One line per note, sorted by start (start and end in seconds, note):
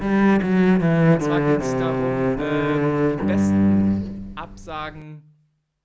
0.00 0.40 G3
0.42 0.80 F#3
0.80 1.20 E3
1.20 1.59 D3
1.59 2.37 C3
2.37 3.17 D3
3.21 4.01 G2